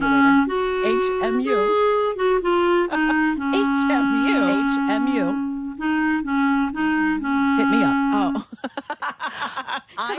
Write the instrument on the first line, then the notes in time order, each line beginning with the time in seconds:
clarinet
0.00 C#4
0.46 F#4
1.44 G#4
2.16 F#4
2.41 F4
2.90 D#4
3.36 C#4
5.77 D#4
6.23 C#4
6.72 D#4
7.20 C#4